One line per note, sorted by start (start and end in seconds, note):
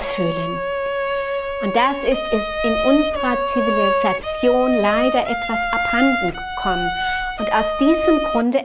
0.01 2.11 C#5
2.11 3.15 D#5
3.15 4.20 C#5
4.22 5.25 D#5
5.25 6.31 F5
6.33 7.38 F#5
7.38 8.42 D#5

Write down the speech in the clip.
fühlen. Und das ist, ist in unserer Zivilisation leider etwas abhanden gekommen. Und aus diesem Grunde